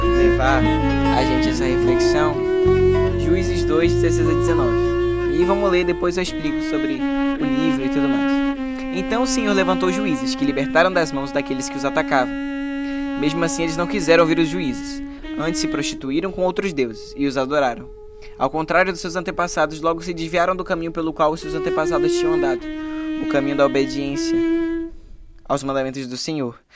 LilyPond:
\new Staff \with { instrumentName = "viola" } { \time 4/4 \tempo 4 = 77 f'8 dis'8 cis'8 dis'8 f'4 fis'4 | f'1 | dis'4 cis'8 c'8 cis'4 c'4~ | c'2 cis'2~ |
cis'2.~ cis'8 dis'8~ | dis'8 gis'2.~ gis'8~ | gis'2.~ gis'8 fis'8 | f'4 dis'2 e'4 | }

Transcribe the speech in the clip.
levar a gente essa reflexão, Juízes 2, 16 a 19. E vamos ler, depois eu explico sobre o livro e tudo mais. Então o Senhor levantou juízes, que libertaram das mãos daqueles que os atacavam. Mesmo assim, eles não quiseram ouvir os juízes. Antes se prostituíram com outros deuses e os adoraram. Ao contrário dos seus antepassados, logo se desviaram do caminho pelo qual os seus antepassados tinham andado, o caminho da obediência aos mandamentos do Senhor.